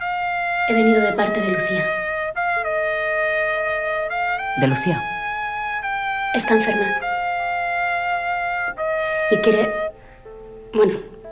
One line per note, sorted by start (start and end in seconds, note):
0.00 1.17 F5
1.17 2.33 D#5
2.35 2.64 F5
2.64 4.09 D#5
4.09 4.38 F5
4.38 4.67 G5
4.69 5.82 G#5
5.82 6.41 G5
6.42 7.01 G#5
7.01 8.76 F5
8.77 9.93 D#5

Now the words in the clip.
He venido de parte de Lucía. ¿De Lucía? Está enferma. Y quiere... Bueno,